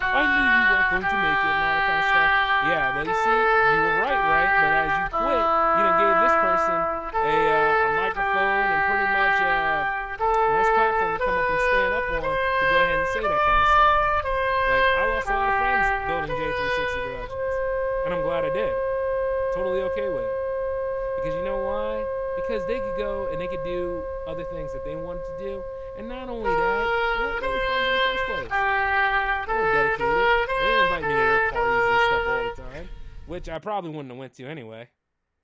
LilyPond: \new Staff \with { instrumentName = "oboe" } { \time 4/4 \tempo 4 = 59 fis'4 g'2 a'4 | g'4 e'2 a'4 | g'2 a'4 b'4 | c''4 d''4 c''4 g'4 |
b'4 c''2.~ | c''1~ | c''2 ais'4 c''4 | g'4 a'8 ais'8 c''8 a'8 ais'4 | }